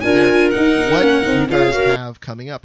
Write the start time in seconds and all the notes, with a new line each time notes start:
0.00 D4 F4 A#4 G#5
0.50 D#4 F#5
1.00 A#3 C#4
1.22 C4 D#4
1.49 C#4 F4 G#4 F5
1.71 F#4 A#4